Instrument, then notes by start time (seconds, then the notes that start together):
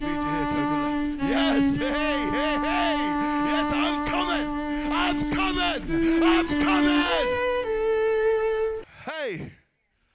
viola
0.00 D4
1.18 C#4
1.76 D4
5.88 E4
6.49 D4
7.05 B4
7.63 A4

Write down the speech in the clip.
بيجي هيك يقول له yes هي هي هي yes I'm coming I'm coming I'm coming هي